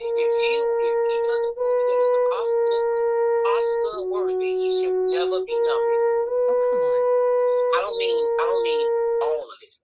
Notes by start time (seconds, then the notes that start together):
0.00 A#4
1.56 B4
2.35 A#4
3.93 F#4
5.48 A#4
6.27 B4
7.87 A#4